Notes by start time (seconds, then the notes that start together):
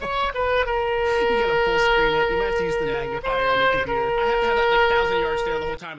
0.00 C#5
0.34 B4
0.65 A#4
3.23 C5
3.87 A#4